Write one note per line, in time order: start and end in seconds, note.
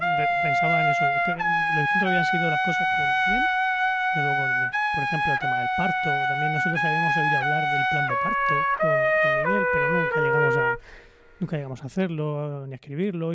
0.00 1.35 F5
1.38 2.05 G#5
2.05 4.72 F#5
4.72 5.39 G#5
5.41 6.74 F#5
6.74 7.42 G#5
7.42 8.08 F#5
8.08 8.76 C#5
8.79 9.44 D#5
9.44 10.11 B4
10.11 10.78 A#4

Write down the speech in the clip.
pe- pensaba en eso. lo distinto habían sido las cosas con Miguel y luego con Inés. Por ejemplo, el tema del parto. También nosotros habíamos oído hablar del plan de parto con, con Miguel, pero nunca llegamos a nunca llegamos a hacerlo ni a escribirlo.